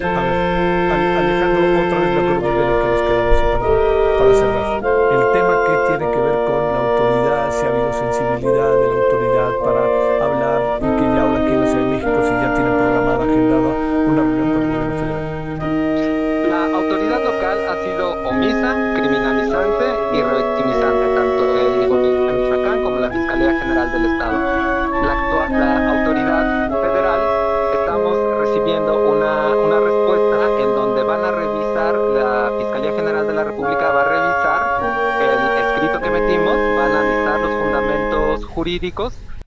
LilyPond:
<<
  \new Staff \with { instrumentName = "clarinet" } { \time 4/4 \tempo 4 = 50 c''2 d''4 dis''4 | f''4 d''2 c''4 | d''4 dis''4 f''4 g''4~ | g''2.~ g''16 gis''8.~ |
gis''16 e''2 dis''4 gis''8.~ | gis''16 fis''8 a''8 gis''8 fis''8 e''4 dis''8.~ | dis''1 | f''4 g''4 gis''2 | }
  \new Staff \with { instrumentName = "saxophone" } { \time 4/4 a'2 ais'2 | c''4 ais'2 c''4~ | c''8 ais'8 a'8 g'8 ais'2~ | ais'4 dis''2.~ |
dis''16 cis''2 b'4.~ b'16~ | b'16 cis''4 dis''4 cis''4 c''8.~ | c''1 | cis''2 c''2 | }
  \new Staff \with { instrumentName = "viola" } { \time 4/4 f'2. g'4 | f'1~ | f'4 dis'4 d'4 dis'4~ | dis'4 ais'2~ ais'16 gis'8.~ |
gis'4~ gis'16 fis'2 e'8.~ | e'4~ e'16 dis'4 gis'4.~ gis'16~ | gis'1~ | gis'4 ais'4 dis'2 | }
  \new Staff \with { instrumentName = "tuba" } { \time 4/4 f2 ais4 a8 g8 | a4 ais2 a4 | ais4 c'4 ais4 dis'4 | dis4 dis'4~ dis'16 cis'4 c'8.~ |
c'16 cis'8 b8 ais4 b4 e'8.~ | e'16 cis'4 c'4 cis'4 gis8.~ | gis1 | cis'4 ais4 gis2 | }
>>